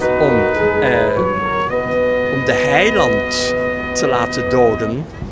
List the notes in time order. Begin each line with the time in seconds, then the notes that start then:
0.00 B3 D#4 F#4 B4
0.27 A#3
0.54 G#3 G#4
0.81 B4
1.13 F#3 F#4 C#5
1.41 A#4
1.69 B3 B4 D#5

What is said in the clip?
om, ehm, om de heiland te laten doden,